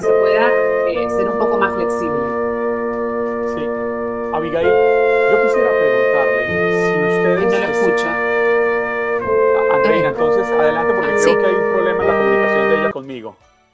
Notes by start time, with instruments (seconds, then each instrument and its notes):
0.00 tuba A3, trombone F4, horn C5, trumpet D#5
0.92 tuba A#3, horn A#4, trumpet D5
4.60 tuba A3, horn C5, trumpet F5
5.53 trumpet D#5
6.46 tuba F3, horn A4
7.35 tuba A#3, horn A#4, trumpet D5
9.20 tuba A3, trumpet C5, horn C5
10.15 tuba A#3, horn A#4, trumpet D5
11.06 tuba G#3
12.00 tuba G3, trombone G4, trumpet D#5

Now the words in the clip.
se pueda eh, ser un poco más flexible. Sí. Abigail, yo quisiera preguntarle si ustedes... no lo escucho. Andreina, entonces adelante porque ah, creo que hay un problema en la comunicación de ella conmigo.